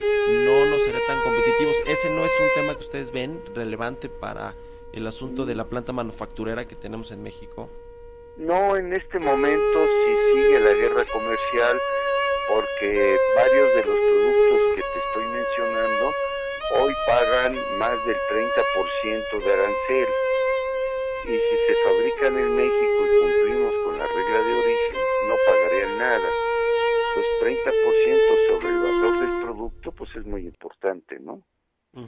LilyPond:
\new Staff \with { instrumentName = "violin" } { \time 4/4 \tempo 4 = 65 gis'4 ais'4 c''4 ais'4~ | ais'1~ | ais'2 gis'2 | cis''2 c''4 gis'4 |
cis''2 dis''4 cis''4~ | cis''4 c''2 ais'4 | gis'2 ais'4 c''4 | ais'2 a'4 f'4 | }